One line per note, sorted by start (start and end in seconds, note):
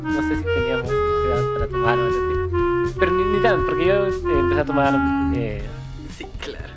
0.00 0.42 D#4
0.43 0.85 A#4
0.86 1.69 G#4
1.69 2.49 F#4
2.49 2.91 F4
2.95 4.20 F#4
4.21 4.62 F4
4.63 5.46 C#4